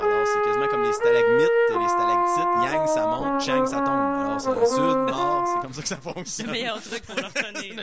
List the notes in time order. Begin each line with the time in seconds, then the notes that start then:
0.00 G#4
1.00 A#4
1.73 F4
2.70 D#4
3.21 C#4
3.46 C4
3.70 C#4
4.43 C4
4.57 A#3
4.68 C4
5.16 F4